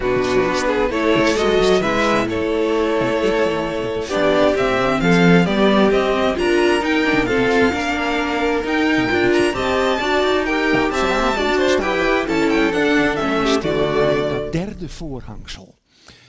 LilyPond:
<<
  \new Staff \with { instrumentName = "violin" } { \time 4/4 \tempo 4 = 132 b'2 cis''4 dis''4 | e''4 cis''2.~ | cis''4 d''4 e''4 f''4 | d''4 dis''4 ais''4 g''4 |
f''2. g''4~ | g''8 ais''8 a''2 g''4 | a''2 g''4 a''8 g''8 | fis''4 e''4 d''2 | }
  \new Staff \with { instrumentName = "violin" } { \time 4/4 fis'4. gis'8 a'2 | b'4 a'2.~ | a'4 g'2 a'4 | g'2 ais'2 |
a'4 ais'2.~ | ais'4 dis''4 d''4 ais'4 | e''4 d''8 c''8 b'4 a'4~ | a'4. g'8 fis'2 | }
  \new Staff \with { instrumentName = "viola" } { \time 4/4 d'2 e'4 fis'4 | e'1~ | e'4 d'4 c'2 | b4 c'4 f'4 dis'8 d'8 |
c'4 d'2 dis'4 | f'4 g'4 fis'4 g'4~ | g'4 fis'4 g'4 e'4 | d'4 cis'4 a2 | }
  \new Staff \with { instrumentName = "cello" } { \time 4/4 b,4 b4 a4 gis8 fis8 | gis4 a2.~ | a4 b4 c'4 f4 | g4 c'4 d'4 dis'4 |
f'4 ais2 dis'4 | d'4 c'4 d'8 dis'4. | c'4 d'4 e'4 cis'4 | d'4 a4 d2 | }
>>